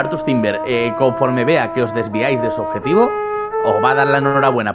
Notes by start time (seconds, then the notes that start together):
0.00 D#4
0.70 E4
2.10 D#4
2.82 G#4
3.51 A4
4.21 G#4